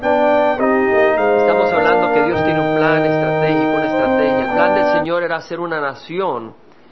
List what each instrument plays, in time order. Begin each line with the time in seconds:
0.00 tuba B3, trombone D4, horn D5, trumpet G5
0.57 tuba C4, trombone D#4, horn G4, trumpet D#5
0.92 tuba A#3
1.16 tuba G#3, horn C5, trumpet F5
1.73 tuba A#3, trombone D4, horn A#4
2.30 tuba D#3, trombone D#4, trumpet G5
3.45 tuba D#4
3.89 horn C5
4.04 tuba C4
4.48 tuba B3, trombone D4, horn D5